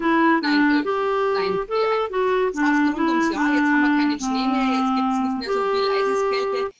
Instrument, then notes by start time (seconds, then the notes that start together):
clarinet
0.00 E4
0.41 D4
0.83 G4
1.68 A4
2.10 F#4
2.52 D4
2.95 E4
3.34 D4
4.18 C4
5.45 G4